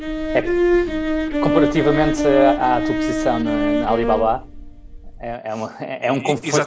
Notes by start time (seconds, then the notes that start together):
0.00 D#4
0.45 F4
0.87 D#4
1.31 D4
1.74 D#4
2.16 D4
2.61 D#4
3.44 D4
3.88 A#3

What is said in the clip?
é, comparativamente à, à, tua posição na, na Alibaba, é, é, uma, é um conforto Exatamente.